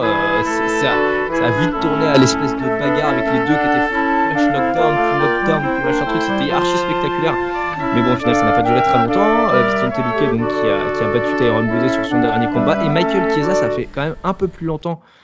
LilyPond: <<
  \new Staff \with { instrumentName = "flute" } { \time 4/4 \tempo 4 = 139 b'1 | a'2 e''2 | fis''4 a''4 f''2 | g''2. a''4~ |
a''2. f''4 | g''4 f''8 e''2~ e''8 | d''2. e''4 | fis''4 e''2 d''4 | }
  \new Staff \with { instrumentName = "oboe" } { \time 4/4 gis'4 a'2 gis'4 | e'2 a'2~ | a'2. d''4~ | d''4 c''2.~ |
c''4. d''8 e''4 d''4 | e''4 d''2 cis''4 | a'1~ | a'4 b'4 a'2 | }
  \new Staff \with { instrumentName = "clarinet" } { \time 4/4 e'2 fis'4 e'8 d'8 | cis'2~ cis'8 d'8 e'8 cis'8 | d'4 e'4 d'8 e'8 f'4~ | f'4 e'8 d'8 e'4 f'4~ |
f'2 e'4 a'4 | ais'4 a'4 ais'4 a'8 g'8 | fis'2. e'4 | d'4. cis'16 b16 cis'4 fis'4 | }
  \new Staff \with { instrumentName = "bassoon" } { \time 4/4 e4 a4 d4 e4 | a,2 a8 b8 cis'8 a8 | d'4 cis'4 d'8 c'8 ais8 a8 | ais8 g8 c'8 ais8 a8 g8 f4~ |
f4 f'4 cis'4 d'4~ | d'8 cis'8 d'4 g4 a4 | d2 d'4 cis'4 | d'4 g4 a4 d4 | }
>>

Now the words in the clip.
Euh, ça, ça a vite tourné à l'espèce de bagarre avec les deux qui étaient flash knockdown, puis knockdown, puis machin truc. C'était archi spectaculaire. Mais bon, au final, ça n'a pas duré très longtemps. Euh, Vicente donc, qui a, qui a battu Tyrone Bloodé sur son dernier combat. Et Michael Chiesa, ça fait quand même un peu plus longtemps